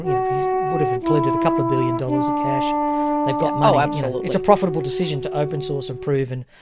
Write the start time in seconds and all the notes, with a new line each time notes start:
0.00 F#4
0.98 E4
2.03 D4
4.04 F#4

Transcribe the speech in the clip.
you know he would have included a couple of billion dollars of cash they've got Yeah. money Oh, you know, absolutely. it's a profitable decision to open source improve and